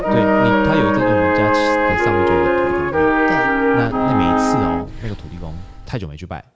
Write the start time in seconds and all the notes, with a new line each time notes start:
0.00 D#4 A#4 D#5
0.06 G3
0.50 C#5
0.98 G#3 G#4 C5
1.95 C#3 F4 A#4
2.44 C5
2.70 C#5
2.91 D#3 D#4 G4 A#4
3.41 C#4
3.88 G#2 C4 D#4 G#4